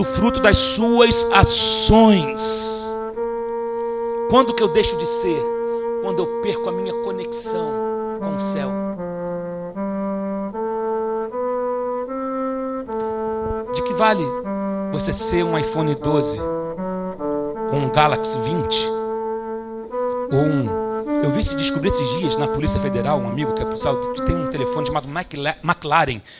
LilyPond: \new Staff \with { instrumentName = "bassoon" } { \time 4/4 \tempo 4 = 77 c'4 ais4 a2 | ais1~ | ais4. a4 g4 f8~ | f8 g4 a4 b4 c'8~ |
c'8 a4 b4 g4 a8~ | a8 d8 e8 fis8 d8 a4.~ | a4. b8 cis'8 a8 d'8 cis'8 | b8 a8 g4 a8 b8 c'8 b8 | }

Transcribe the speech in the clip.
o fruto das suas ações. Quando que eu deixo de ser? Quando eu perco a minha conexão com o céu. De que vale você ser um iPhone 12, ou um Galaxy 20, ou um. Eu vi se descobrir esses dias na Polícia Federal, um amigo que é policial, que tem um telefone chamado McLaren.